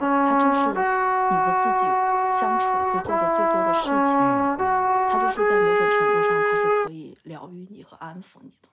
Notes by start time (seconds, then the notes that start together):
0.00 C#4
0.75 F#4
3.08 E4
3.84 C#4
4.58 F#4
5.36 G#4